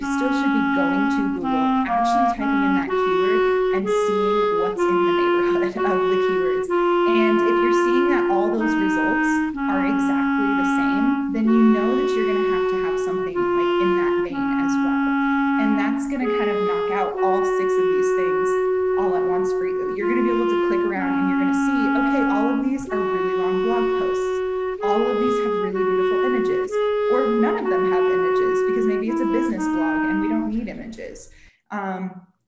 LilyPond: \new Staff \with { instrumentName = "clarinet" } { \time 4/4 \tempo 4 = 63 cis'4. c'8 ais8 cis'8 fis'4 | gis'4 f'4 fis'4 f'4~ | f'4 dis'4 cis'2 | fis'2 f'4 cis'4~ |
cis'4 gis'4 fis'2~ | fis'4 f'4 cis'2 | fis'2 gis'4 fis'4 | gis'4 fis'4. e'8 dis'4 | }